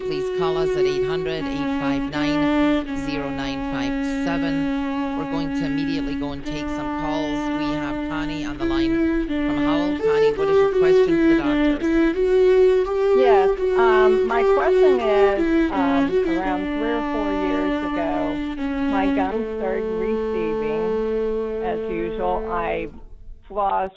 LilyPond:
\new Staff \with { instrumentName = "viola" } { \time 4/4 \tempo 4 = 84 fis'2 cis'4 d'4 | cis'1~ | cis'4 d'2. | e'4 d'4 a'8 g'8 fis'8 e'8 |
d'8 e'8 fis'4 g'4 fis'4 | g'8 fis'8 g'8 e'8 cis'8 fis'16 e'16 d'4~ | d'2 cis'4 a4~ | a1 | }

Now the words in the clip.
please call us at 800 859 0957. We're going to immediately go and take some calls. We have Connie on the line from Howell. Connie, what is your question for the doctors? Yes. Um, my question is um, around three or four years ago, my gums started receiving as usual. I floss,